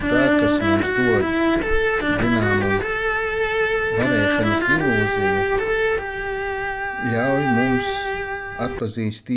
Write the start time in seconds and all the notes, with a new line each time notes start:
0.01 D4
0.60 E4
0.82 F#4
1.20 E4
1.62 A4
2.00 D4
2.22 E4
2.42 F#4
2.61 G4
2.81 A4
4.03 D4
4.43 E4
4.61 F4
4.79 G4
5.59 A4
5.98 G4